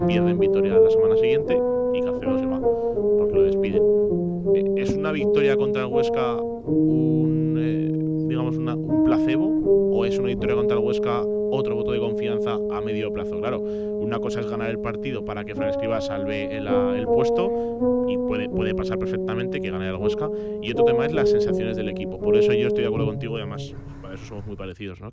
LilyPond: \new Staff \with { instrumentName = "tuba" } { \time 4/4 \tempo 4 = 81 f8 g8 a4 b4 c'8 ais8 | gis8 g8 gis8 f8 g4 gis4 | ais4 dis2. | dis'4 g4 gis2~ |
gis1~ | gis4 cis'4. b8 ais4 | b4 fis2 gis4 | ais8 gis8 fis4 gis4 cis4 | }